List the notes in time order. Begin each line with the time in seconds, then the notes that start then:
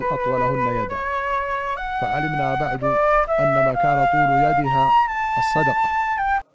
0.00 B4
0.89 C#5
1.76 F#5
2.81 D5
3.27 E5
3.73 F5
4.64 A#5
5.07 A5
6.17 G5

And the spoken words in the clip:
أطولهن يدا. فعلمنا بعد أن ما كان طول يدها الصدقة